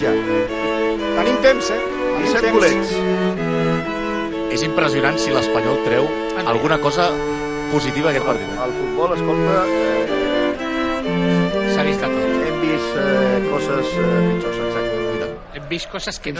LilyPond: <<
  \new Staff \with { instrumentName = "violin" } { \time 4/4 \tempo 4 = 125 a'8 b'8 cis''4 d''4 cis''4 | b'4 cis''4 dis''4 e''4~ | e''4 cis''2.~ | cis''2 fis''2~ |
fis''2. b'4 | c''4 d''4 e''4 d''4~ | d''4 c''4 d''2 | c''2 d''2 | }
  \new Staff \with { instrumentName = "violin" } { \time 4/4 e'4 a'4 b'4 fis'4~ | fis'8 gis'8 a'2 gis'4 | b'4 a'2.~ | a'1~ |
a'2. gis'4 | a'4 g'8 f'8 e'4 a'4 | g'4. f'4. g'4~ | g'4 f'2. | }
  \new Staff \with { instrumentName = "viola" } { \time 4/4 cis'8 d'8 e'2. | d'4 e'4 fis'4 b4 | e'1~ | e'2 d'2~ |
d'2 fis'4 e'4~ | e'4 d'4 c'2 | ais4 c'4 ais2~ | ais4 a4 ais4 a4 | }
  \new Staff \with { instrumentName = "cello" } { \time 4/4 a,4 a4 gis4 ais4 | b4 a8 g8 fis4 e4 | gis4 a2.~ | a2 d2~ |
d2. e4 | a4 b4 c'4 f4 | g4 a4 ais4 g4 | dis4 f4 ais,2 | }
>>